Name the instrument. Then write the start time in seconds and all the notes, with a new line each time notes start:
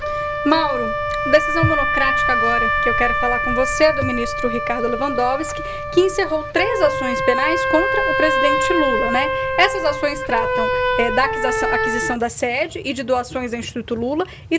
oboe
0.00 D5
6.54 C5
10.28 B4
11.23 A4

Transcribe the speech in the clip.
Mauro, Decisão monocrática agora, que eu quero falar com você, do ministro Ricardo Lewandowski, que encerrou três ações penais contra o presidente Lula, né? Essas ações tratam é, da aquisição, da sede e de doações do Instituto Lula e